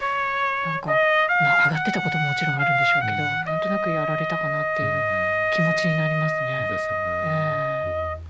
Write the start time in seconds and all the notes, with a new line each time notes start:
0.00 C#5
0.87 D#5
1.28 F5
1.74 F#5
2.59 F5
3.01 F#5
3.45 D#5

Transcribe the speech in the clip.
なんかまあ、上がってたことももちろんあるんでしょうけど、うん、なんとなくやられたかなっていう気持ちになりますね。ですよね。えー